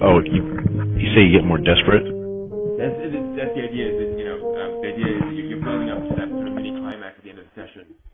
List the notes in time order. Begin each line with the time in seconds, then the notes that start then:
0.00 D#3
0.61 G#2
1.23 D#3
1.56 F3
1.86 G3
2.50 G#3
2.79 A#3
3.12 C4
3.42 A#3
3.76 G#3
4.41 A#3
5.00 D#3
5.65 D4
6.29 C4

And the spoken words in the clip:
Oh, you, you say you get more desperate? That's that's the idea. Is that you know um, the idea is that you're you're building up to that sort of mini climax at the end of the session,